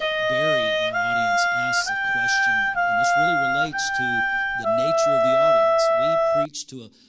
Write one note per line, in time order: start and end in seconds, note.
0.00 0.92 D#5
0.92 1.85 F5
1.85 2.74 G5
2.74 3.67 F5
3.72 4.63 G5
4.63 6.45 E5